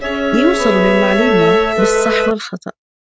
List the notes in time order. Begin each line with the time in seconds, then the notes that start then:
0.00 C#4 G#4 C#5 E5
0.57 B3
1.16 A3 A4
1.76 G#3 B4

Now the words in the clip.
يوصلوا للمعلومة بالصح والخطأ.